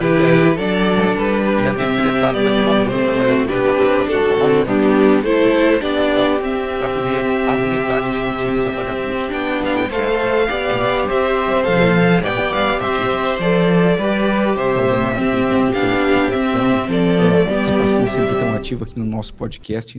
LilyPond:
<<
  \new Staff \with { instrumentName = "violin" } { \time 4/4 \tempo 4 = 103 b'4 d''4 b'4 e''4 | d''4 c''4 b'4 a'4 | g'4 c''4 d''4 e''4~ | e''1 |
g''8 f''16 g''16 f''2 e''4 | f''4 g''8 f''8 e''4 d''4~ | d''4 e''2 f''4 | e''4 d''2 e''4 | }
  \new Staff \with { instrumentName = "violin" } { \time 4/4 g'4 a'4. g'4.~ | g'4. fis'8 g'4 fis'4 | d'4 a'4 g'2~ | g'1~ |
g'4 c''4 d''4 c''4~ | c''4 d''4 c''2 | b'4 c''4 g'2~ | g'4 a'4 g'2 | }
  \new Staff \with { instrumentName = "viola" } { \time 4/4 e'4 d'2 c'4 | b4 c'4 d'4. c'8 | b4 e'4 d'4 c'4~ | c'1 |
d'4 a'4 g'2 | a'4 g'2 a'4 | g'2 c'4 d'4 | c'4. b16 a16 b4 g4 | }
  \new Staff \with { instrumentName = "cello" } { \time 4/4 e4 fis4 g4 c4 | g4 a4 b8 c'8 d'8 d8 | g4 a4 b4 c'4~ | c'4 c2 c'4 |
b4 a4 b4 c'4 | f4 b4 c'4 f4 | g4 c4 c'4 b4 | c'4 f4 g4 c4 | }
>>